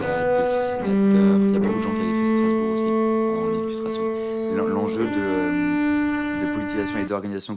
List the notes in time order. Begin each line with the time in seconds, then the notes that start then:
0.00 B3
0.82 G3
1.67 A3
5.03 D4